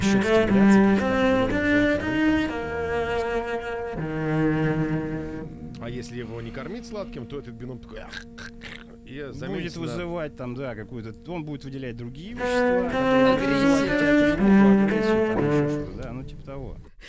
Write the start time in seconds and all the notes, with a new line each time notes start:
0.01 G3
0.23 A3
0.49 G3
0.99 C4
1.50 D4
2.00 D#4
2.49 A#3
3.96 D#3
5.42 A#3
12.39 B3
12.92 C4
13.39 C#4
13.87 D4
14.38 G3
14.90 A3
15.37 D3